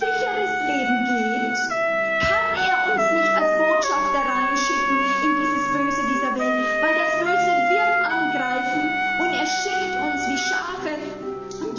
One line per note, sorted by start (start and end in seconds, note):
0.00 1.69 F#5
1.69 2.55 E5
2.55 2.98 F#5
2.98 3.40 E5
3.40 3.83 D#5
3.83 6.38 C#5
6.38 7.24 D#5
7.25 8.09 F5
8.09 10.66 F#5